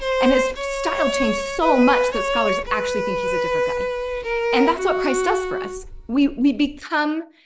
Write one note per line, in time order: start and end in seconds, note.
0.00 0.53 C5
0.55 1.60 C#5
1.61 2.11 B4
2.11 2.64 C#5
2.66 4.23 B4
4.23 4.75 A#4
4.77 5.82 F#4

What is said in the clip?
And his style changed so much that scholars actually think he's a different guy. And that's what christ does for us. We we become